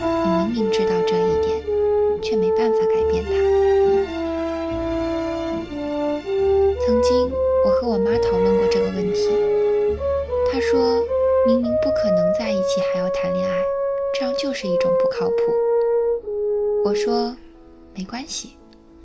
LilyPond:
\new Staff \with { instrumentName = "horn" } { \time 4/4 \tempo 4 = 111 e'4 a'2 gis'4 | a'2 g'4. e'8~ | e'2~ e'8 d'4 g'8~ | g'8 b'4 c''4 ais'4.~ |
ais'8 gis'2 cis''8 b'8 ais'8~ | ais'8 c''4 dis''4. cis''4~ | cis''2. c''4 | ais'2 gis'2 | }